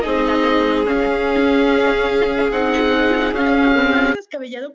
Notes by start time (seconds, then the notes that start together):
0.00 C4 D#4 G#4 D#5
0.85 C#4 F5
2.51 C4 D#4 F#5
3.32 C#4 F5
3.76 C4